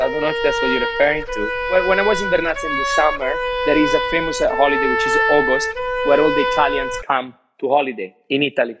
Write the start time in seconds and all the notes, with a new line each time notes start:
0.00 A#4
1.27 B4
2.54 C#5
3.20 B4
4.48 A4
5.75 B4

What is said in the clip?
I don't know if that's what you're referring to. Well, when I was in Vernazza in the summer, there is a famous uh, holiday which is August, where all the Italians come to holiday in Italy.